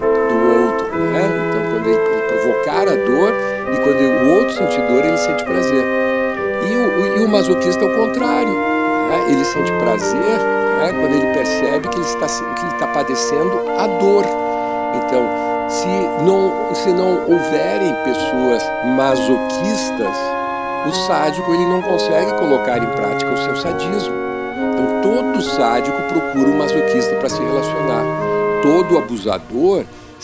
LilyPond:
<<
  \new Staff \with { instrumentName = "trumpet" } { \time 4/4 \tempo 4 = 66 a'4 b'4 c''4 d''4 | dis''4 f''4 dis''4 d''4 | dis''4 f''4 c''4 ais'4 | dis''4 d''2 f''4~ |
f''2. g''4~ | g''4 gis''2 ais''4 | gis''8 fis''8 f''4 fis''2 | f''4 dis''4 cis''4 c''4 | }
  \new Staff \with { instrumentName = "horn" } { \time 4/4 e'4 gis'4 a'8 c''8 b'4 | c''4 d''4 c''4 b'4 | c''4 ais'4. a'8 ais'4 | g'8 a'8 ais'2.~ |
ais'1~ | ais'4 c''4 cis''2 | c''4 gis'4 fis'4 gis'4~ | gis'4 ais'4 gis'8 g'8 gis'4 | }
  \new Staff \with { instrumentName = "trombone" } { \time 4/4 c'4 e'2 g'4~ | g'4 gis'4 g'2~ | g'4 f'4. dis'8 d'4 | dis'4 f'2 d'4~ |
d'2. dis'4~ | dis'2 f'4 fis'8 f'8 | dis'4 cis'2 dis'4 | cis'4 ais4 dis'2 | }
  \new Staff \with { instrumentName = "tuba" } { \time 4/4 a4 e4 a4 g4 | c'4 b4 c'4 g4 | c'4 d'8 dis'8 f'8 f8 g4 | c'4 ais2.~ |
ais2. dis'4 | cis'4 c'4 cis'4 fis4 | gis4 cis4 ais4 c'4 | cis'4 g4 dis4 gis4 | }
>>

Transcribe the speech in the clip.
do outro, né? Então, quando ele, ele provocar a dor e quando o outro sente dor, ele sente prazer. E o, e o masoquista é o contrário. Né? Ele sente prazer né, quando ele percebe que ele está, que ele está padecendo a dor. Então, se não, se não houverem pessoas masoquistas, o sádico ele não consegue colocar em prática o seu sadismo. Então todo sádico procura um masoquista para se relacionar. Todo abusador